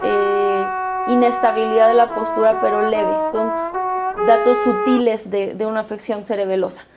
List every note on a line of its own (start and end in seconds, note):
0.00 2.08 F#4
2.08 2.50 E4
2.51 2.92 F#4
2.93 3.33 D#4
3.33 3.73 E4
3.73 4.15 F#4
4.16 5.00 G#4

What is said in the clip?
Eh, inestabilidad de la postura, pero leve. Son datos sutiles de, de una afección cerebelosa.